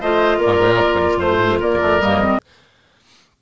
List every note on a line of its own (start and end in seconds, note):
0.00 0.38 A3
0.00 2.02 F4
0.00 0.38 C5
0.00 0.40 D#5
0.38 1.18 A#3
0.38 1.18 A#4
0.38 1.20 D5
1.19 1.60 A3
1.19 1.59 C5
1.19 1.60 C5
1.59 1.80 A#3
1.59 2.39 A#4
1.59 2.01 D5
1.81 1.99 A3
1.99 2.39 G3
1.99 2.22 A#3
1.99 2.39 D#5
2.22 2.39 C4